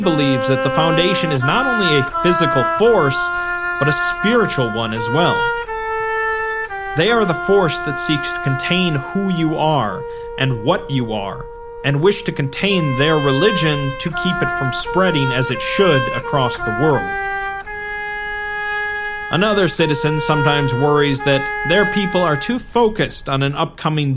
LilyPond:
\new Staff \with { instrumentName = "oboe" } { \time 4/4 \tempo 4 = 85 c'2 f'4 e'4 | f'2. ais'4 | a'4. g'8 f'2~ | f'2 ais'2~ |
ais'2 c''2 | f'4 ais'4 c''4 ais'8 f'8 | g'4 gis'2. | ais'2 gis'2 | }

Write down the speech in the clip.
believes that the Foundation is not only a physical force, but a spiritual one as well. They are the force that seeks to contain who you are and what you are, and wish to contain their religion to keep it from spreading as it should across the world. Another citizen sometimes worries that their people are too focused on an upcoming